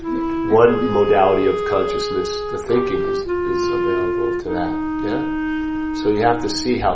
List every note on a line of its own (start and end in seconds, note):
0.00 0.59 E4
0.64 2.66 G#4
2.66 3.25 G4
3.25 4.43 F4
4.44 6.78 D#4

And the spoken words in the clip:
one modality of consciousness, the thinking, is, is available to that. Yeah? So you have to see how